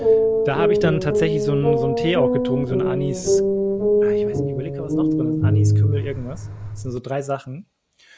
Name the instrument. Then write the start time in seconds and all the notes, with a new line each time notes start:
tuba
0.00 A3
0.55 G#3
0.82 F#3
1.08 G#3
1.63 A#3
2.14 B3
2.70 F#3
3.25 G3
3.79 G#3
4.34 C#3
4.88 D#3
5.41 G#2